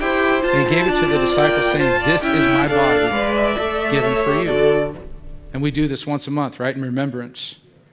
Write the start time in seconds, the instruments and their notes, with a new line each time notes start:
0.00 cello E4, viola G4, violin C5 G5
0.40 viola F4, cello F4, violin A5
0.69 cello E4
0.87 cello D4, violin D5
1.12 cello C4
1.32 cello A#3, violin G5
1.77 cello F4, violin C5 A5
2.00 violin D5
2.21 cello C#4, viola E4, violin E5 G5
2.66 cello D4, viola A4, violin D5 F5
3.11 cello G#3, viola B4
3.35 violin E5
3.57 cello A3, viola A4
4.00 violin C#5
4.25 viola G4
4.45 cello D3, viola F#4, violin A4 D5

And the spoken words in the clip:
And he gave it to the disciples, saying, This is my body given for you. And we do this once a month, right, in remembrance